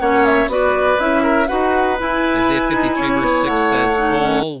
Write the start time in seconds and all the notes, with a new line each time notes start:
0.00 A#3 C#4 C#5 F#5
0.25 E5
0.47 B3 F#4 B4 D5
0.98 C#4 E4 E5
1.22 A#4
1.47 D#4 F#4 B4 F#5
1.98 E4 G#5
2.73 D#4
2.95 C#4 C#5
3.21 B3
3.44 A3 F#5
3.96 D#4
4.20 C#4